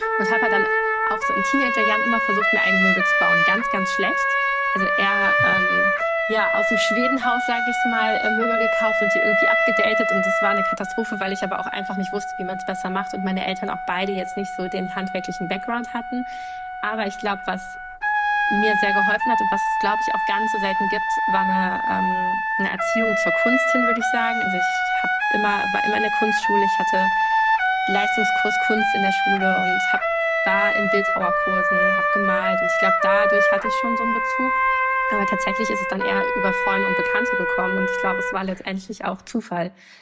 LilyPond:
\new Staff \with { instrumentName = "trumpet" } { \time 4/4 \tempo 4 = 50 a'4 cis''4 e''8 d''8 cis''4 | d''4 e''4 fis''4 e''4~ | e''4 fis''2.~ | fis''2. gis''4 |
a''2. e''4 | fis''4 gis''4 a''4 fis''4 | g''8 fis''8 e''4 d''4 e''8 d''8 | c''2 b'2 | }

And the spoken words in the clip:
und habe dann auch so in Teenagerjahren immer versucht, mir eigene Möbel zu bauen. Ganz, ganz schlecht. Also eher ähm, ja aus dem Schwedenhaus, sage ich mal, äh, Möbel gekauft und die irgendwie abgedatet und das war eine Katastrophe, weil ich aber auch einfach nicht wusste, wie man es besser macht und meine Eltern auch beide jetzt nicht so den handwerklichen Background hatten. Aber ich glaube, was mir sehr geholfen hat und was es, glaube ich, auch gar nicht so selten gibt, war eine, ähm, eine Erziehung zur Kunst hin, würde ich sagen. Also ich habe immer, war immer in der Kunstschule, ich hatte Leistungskurs Kunst in der Schule und hab, war in Bildhauerkursen, habe gemalt und ich glaube, dadurch hatte ich schon so einen Bezug. Aber tatsächlich ist es dann eher über Freunde und Bekannte gekommen und ich glaube, es war letztendlich auch Zufall.